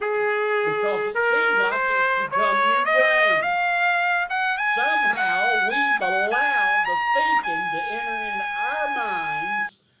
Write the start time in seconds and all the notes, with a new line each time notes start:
0.00 G#4
1.14 A#4
1.71 C5
2.31 C#5
2.85 D#5
3.42 F5
4.29 F#5
4.57 G#5
5.16 F#5
5.70 G#5
6.00 F#5
6.31 G#5
6.85 A#5
7.43 G#5